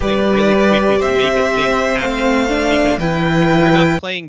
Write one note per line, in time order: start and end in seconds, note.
0.00 1.01 G3
0.00 1.97 G4
0.00 0.98 B4
0.00 1.01 D5
0.98 2.01 C4
0.98 2.98 C5
0.98 1.98 E5
1.98 2.98 A3
1.98 2.49 C4
1.98 2.98 F5
2.49 2.99 D4
2.98 3.98 E3
2.98 3.99 E4
2.98 3.99 B4
2.98 3.99 G5